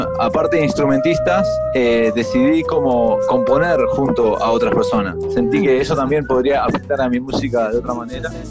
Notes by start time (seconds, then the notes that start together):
0.00 C5
0.35 D5
0.72 D#5
1.82 D5
2.21 C5
2.57 B4
2.93 C5
4.02 B4
4.18 A4
4.37 B4
5.11 G4